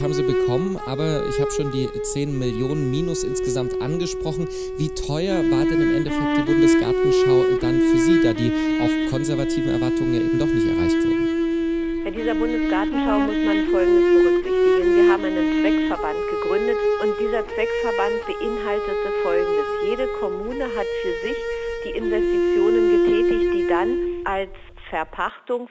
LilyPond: \new Staff \with { instrumentName = "viola" } { \time 4/4 \tempo 4 = 79 fis'4 gis'2 fis'4~ | fis'2. e'4 | d'8 e'8 fis'4 e'4 dis'4 | e'1 |
dis'4 cis'8 dis'8 f'4 fis'8 f'8 | dis'4 gis'2 ais'4 | gis'2. ais'4~ | ais'4 f'2. | }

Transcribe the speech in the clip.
haben Sie bekommen, aber ich habe schon die 10 Millionen Minus insgesamt angesprochen. Wie teuer war denn im Endeffekt die Bundesgartenschau dann für Sie, da die auch konservativen Erwartungen ja eben doch nicht erreicht wurden? Bei dieser Bundesgartenschau muss man Folgendes berücksichtigen. Wir haben einen Zweckverband gegründet und dieser Zweckverband beinhaltete Folgendes. Jede Kommune hat für sich die Investitionen getätigt, die dann als Verpachtung,